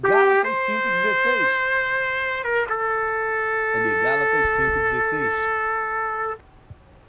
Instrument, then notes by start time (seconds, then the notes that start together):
trumpet
0.03 G4
0.44 C5
2.44 A#4
2.69 A4